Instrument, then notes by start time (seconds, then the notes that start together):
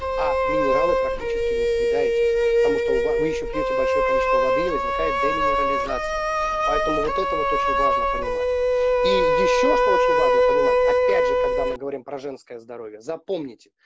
viola
0.00 C5
1.19 A#4
3.53 C5
4.69 C#5
5.88 D#5
7.07 C#5
8.22 B4